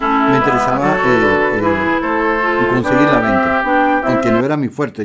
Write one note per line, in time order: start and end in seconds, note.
0.00 0.39 A3
0.00 0.39 C#4
0.00 0.79 E4
0.00 0.39 A4
0.39 0.79 G#3
0.39 0.81 B3
0.39 0.79 B4
0.79 1.02 F#3
0.79 1.59 F#4
0.79 1.62 A4
0.79 1.19 C#5
1.02 1.20 E3
1.20 1.59 D3
1.20 2.01 B4
1.59 2.00 E3
1.59 2.40 E4
1.59 2.01 G#4
2.01 2.81 A3
2.01 2.81 A4
2.01 2.82 C5
2.41 2.82 F4
2.81 3.21 B3
2.81 3.22 D4
2.81 4.23 G4
2.81 3.22 D5
3.22 3.63 C4
3.22 3.64 C4
3.22 3.62 E5
3.63 4.02 B3
3.63 4.02 D4
3.63 4.02 G5
4.02 4.41 C4
4.02 4.22 E4
4.02 4.41 E5
4.23 4.41 F4
4.23 4.41 C5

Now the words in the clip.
Me interesaba eh, eh, conseguir la venta, aunque no era mi fuerte.